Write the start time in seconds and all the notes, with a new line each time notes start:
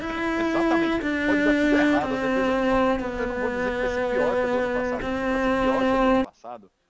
0.00 E4
1.01 D4
2.01 C4
2.99 B3
5.01 C4